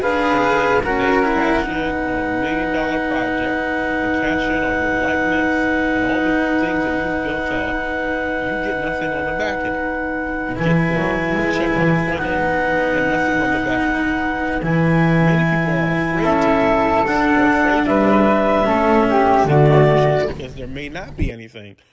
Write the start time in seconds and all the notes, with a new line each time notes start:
0.00 D4 G#4 B4 F5
0.83 C#4 F#4 A#4 F#5
1.22 E4
1.62 B3 D#4 B4
10.55 E3 E4 G#5
10.96 F#3
11.35 G#3
11.76 E3
12.17 B3 D#4 F#5
14.62 E3 E4 G#5
16.22 C#4 A4 E5
17.05 D4 F#5
17.85 G3 B4 E5
18.65 A3 C#4 A4
19.09 G4
19.44 D3 A3 F#4 D5